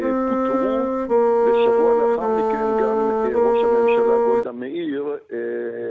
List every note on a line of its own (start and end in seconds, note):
0.00 1.08 C4
1.08 2.19 A#3
2.19 3.30 A3
3.33 4.43 A#3